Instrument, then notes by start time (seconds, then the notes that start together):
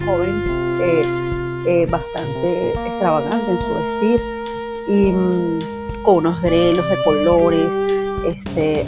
violin
0.00 F4
1.87 A#4
6.46 D5
7.38 G4